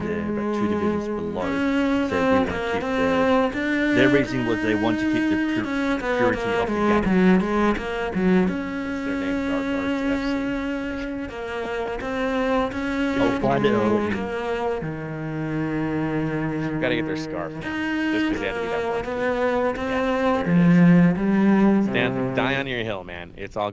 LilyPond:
\new Staff \with { instrumentName = "cello" } { \time 4/4 \tempo 4 = 85 gis2 cis'4 c'8 ais8 | c'4 d'4 dis'2 | cis'8 b8 ais8 gis8 fis8 gis8 ais8 fis8 | cis'1 |
ais4 c'4 cis'4 gis4 | ais4 dis2.~ | dis4 dis'4 ais4 b4 | c'4 f4 g4 c4 | }